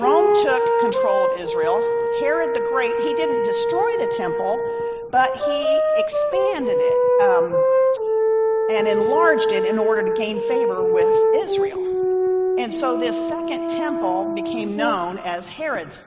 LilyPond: \new Staff \with { instrumentName = "horn" } { \time 4/4 \tempo 4 = 128 gis'4 ais'4 c''4 ais'4~ | ais'1~ | ais'2. c''8 d''8 | dis''4 d''8 c''8 b'2 |
c''4 a'2.~ | a'2 ais'4 a'4~ | a'8 g'8 fis'2 e'4~ | e'2.~ e'8 d'8 | }